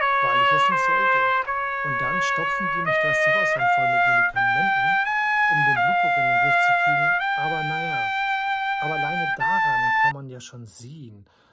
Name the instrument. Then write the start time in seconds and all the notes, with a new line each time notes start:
trumpet
0.00 C#5
0.71 C5
1.46 C#5
2.85 D#5
3.58 F5
4.34 G5
5.05 G#5
5.76 F5
7.19 G5
9.39 A5